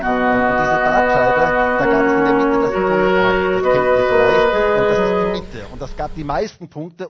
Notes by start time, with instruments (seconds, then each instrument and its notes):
0.00 bassoon B2, clarinet B3, oboe F#4, flute D#5
0.93 bassoon B3
1.79 bassoon A#3, clarinet C#4, flute C#5
2.68 clarinet F#4, oboe A#4
2.75 bassoon F#3
3.61 bassoon B3, oboe B4, flute D#5
4.09 bassoon A#3
4.50 bassoon G#3, clarinet G#4
4.95 bassoon F#3